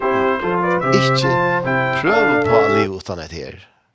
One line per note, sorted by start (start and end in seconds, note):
0.00 0.41 C4
0.00 0.42 E4
0.00 0.40 G4
0.00 0.60 C5
0.41 0.83 F3
0.41 0.82 F4
0.41 0.62 A4
0.62 0.82 B4
0.62 0.80 D5
0.80 1.23 C3
0.80 1.22 G4
0.80 2.05 C5
0.80 1.21 E5
1.22 1.64 F3
1.22 1.63 F4
1.22 1.63 A5
1.64 2.05 C3
1.64 2.05 E4
1.64 2.03 G5
2.03 2.49 D4
2.03 2.45 D4
2.03 2.66 A4
2.03 2.44 F5
2.44 2.86 A3
2.44 2.86 C#4
2.44 2.85 E5
2.66 2.86 G4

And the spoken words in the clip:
Akkurat, ja. Ikke prøve på at livet utan at det er.